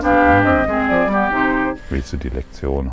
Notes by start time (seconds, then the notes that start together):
0.00 B3 D4 G4 F5
0.42 C4 D#5
0.67 G#3 C4 G#4
0.87 F3 D5
1.05 G3 B3
1.12 G4
1.30 C3 D#4 C5